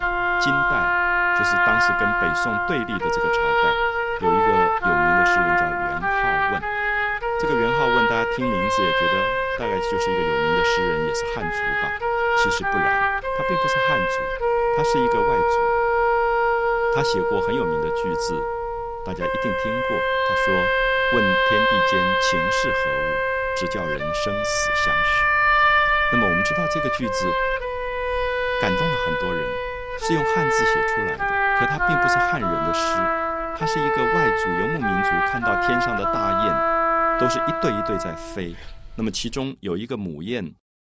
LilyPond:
\new Staff \with { instrumentName = "oboe" } { \time 4/4 \tempo 4 = 50 f'2~ f'8 ais'4 a'8 | f'4 g'8 gis'8 ais'4 c''4 | ais'4. gis'8 ais'8 g'8 c''4 | ais'1 |
c''1 | d''2~ d''8 c''8 b'4~ | b'4 a'4 g'8 f'8 e'4 | a'4 g'8 f'8 e'2 | }